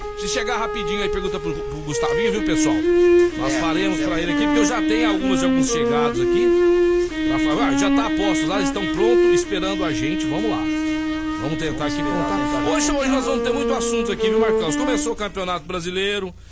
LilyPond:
\new Staff \with { instrumentName = "viola" } { \time 4/4 \tempo 4 = 127 gis'1 | ais'4 dis'4 f'4 dis'4~ | dis'4 d'4 dis'4 c'4 | ais4 f'2 dis'4 |
cis'4 dis'4 cis'8 dis'8 f'4 | dis'1~ | dis'4 d'2~ d'8 c'8 | ais2 a4 d'4 | }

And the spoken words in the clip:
Se chegar rapidinho aí, pergunta pro, pro Gustavinho, viu, pessoal? Nós É, faremos que pra ser ele aqui, porque eu já tenho algumas de alguns chegados aqui. Pra, ah, já tá a postos lá, eles estão prontos, esperando a gente, vamos lá. Vamos tentar Vamos aqui contar. tentar Hoje, contar. hoje nós vamos ter muito assunto aqui, viu, Marcos? Começou o Campeonato Brasileiro,